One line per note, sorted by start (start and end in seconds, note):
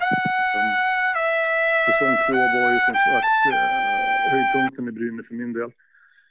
0.00 1.14 F#5
1.14 2.32 E5
2.33 2.91 F#5
2.93 3.22 G5
3.22 3.51 A5
3.51 4.68 G5